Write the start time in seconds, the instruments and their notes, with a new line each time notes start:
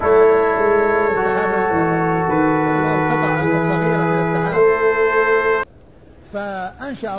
0.00 tuba A3, trombone E4, horn A4, trumpet C#5
0.58 tuba G#3
1.14 tuba F#3, trombone F#4
1.70 tuba E3
2.28 tuba D#3, trumpet B4
3.39 tuba E3, trombone E4, horn G#4
4.51 tuba A3, horn A4, trumpet C5